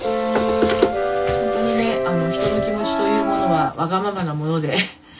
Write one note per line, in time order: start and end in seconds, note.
0.00 0.93 A3
0.00 0.92 A4
0.00 0.92 C5
0.00 1.85 F5
0.92 1.85 B3
0.92 2.76 G4
0.92 1.84 D5
1.85 2.78 C4
1.85 2.31 C5
1.85 2.77 E5
2.34 2.76 D5
2.76 3.68 C#4
2.76 3.68 E4
2.76 3.68 E5
2.76 3.24 A5
3.25 3.68 G5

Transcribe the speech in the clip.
本当にねあの人の気持ちというものはわがままなもので